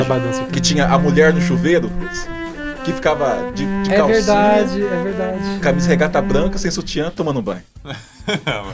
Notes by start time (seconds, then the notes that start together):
0.00 C4
0.48 F3
2.03 F4
2.26 E4
2.55 D4
2.77 C4
3.05 B3
3.52 G3
4.06 C4
4.80 B3
5.10 A3
5.33 G3
5.60 F3
6.12 G3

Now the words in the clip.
Sabadão Que sertanejo. tinha a mulher no chuveiro, que ficava de, de É calcinha, verdade, é verdade. camisa regata branca, sem sutiã, tomando banho.